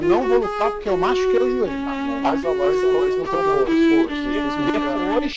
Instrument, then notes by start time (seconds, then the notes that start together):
viola
0.01 F4
0.21 F#4
0.42 G#4
0.86 F#4
1.65 C#4
2.42 F#4
3.25 G4
3.66 E4
4.08 D4